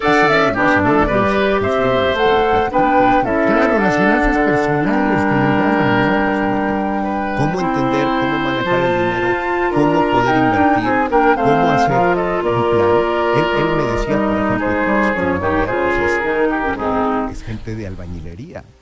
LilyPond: <<
  \new Staff \with { instrumentName = "flute" } { \time 4/4 \tempo 4 = 111 fis''8 e''8 d''2 e''4 | fis''4 g''4 e''4 fis''4~ | fis''4 g''2.~ | g''1 |
a''2 ais''4 g''4 | gis''8 g''8 f''4. dis''8 d''4~ | d''2 dis''4 c''4 | cis''4 c''8 ais'4. gis'4 | }
  \new Staff \with { instrumentName = "oboe" } { \time 4/4 d''4 g'8 a'8 b'4 c''4~ | c''4 b'4 a'2~ | a'4 ais'2.~ | ais'4 b'4 c''2~ |
c''2 ais'2 | gis'8 ais'8 c''4 ais'8 a'8 ais'4~ | ais'2. gis'4~ | gis'8 g'8 gis'4. g'8 dis'4 | }
  \new Staff \with { instrumentName = "clarinet" } { \time 4/4 a'4 d'4 g'2 | a'4 d'4 e'4 d'4~ | d'1~ | d'2 e'2 |
f'2. dis'4~ | dis'8 d'8 c'4 f'2~ | f'2 dis'2 | cis'8 dis'8 f'4 dis'8. cis'16 c'4 | }
  \new Staff \with { instrumentName = "bassoon" } { \time 4/4 d'8 cis'8 b8 a8 g4 c'4 | a4 b4 cis'4 d'4 | d4 g2.~ | g2 c'2 |
f4 f'4 d'4 dis'8 d'8 | c'8 ais8 a4 f4 ais4~ | ais4 gis4 g4 gis8 g8 | f8 dis8 cis4 dis4 gis,4 | }
>>